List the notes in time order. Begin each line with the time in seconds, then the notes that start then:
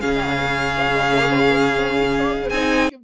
0.00 C#3 C#4 G#4 F5
2.49 C4 D#4 G#5